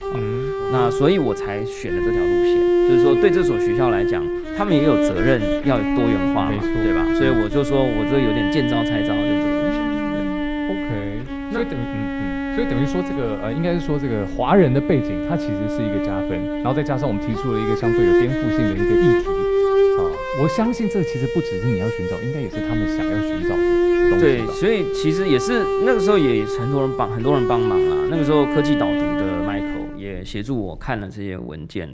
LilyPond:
\new Staff \with { instrumentName = "viola" } { \time 4/4 \tempo 4 = 64 g'2 f'2~ | f'8. dis'16 d'8 e'16 d'16 cis'4 e'4 | d'1 | cis'2.~ cis'8 d'8~ |
d'2~ d'8 g'8 f'8 dis'8 | f'8 g'4 c''8 ais'2 | dis'4 f'4 g'2~ | g'4 fis'4 d'2 | }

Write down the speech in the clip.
嗯，那所以我才选了这条路线，就是说对这所学校来讲，他们也有责任要多元化嘛，对吧？所以我就说，我这有点见招拆招，就是这个路线，对。OK，所以等于嗯嗯，所以等于说这个呃，应该是说这个华人的背景，它其实是一个加分，然后再加上我们提出了一个相对有颠覆性的一个议题 啊，我相信这其实不只是你要寻找，应该也是他们想要寻找的东西。对，所以其实也是那个时候也很多人帮很多人帮忙啦。那个时候科技导读的 Michael 也协助我看了这些文件。